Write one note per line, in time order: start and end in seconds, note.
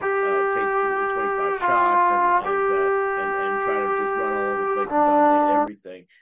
0.01 1.61 G4
1.61 2.42 F4
2.44 4.88 G4
4.89 5.68 D4